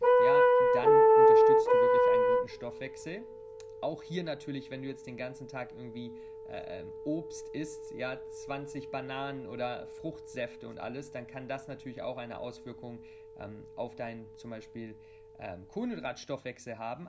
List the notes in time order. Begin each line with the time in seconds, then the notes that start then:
0.01 B4
0.83 A4
1.66 B4
2.49 A4